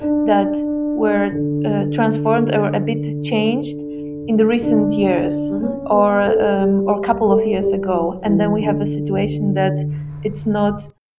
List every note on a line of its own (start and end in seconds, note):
0.00 1.31 D4
1.31 4.60 D3
4.62 5.61 D4
5.61 5.91 C#4
5.91 6.24 B3
6.25 6.58 A3
6.58 7.24 G3
7.26 7.59 A3
7.61 7.92 G3
7.92 8.25 F#3
8.26 8.59 E3
8.59 9.91 D3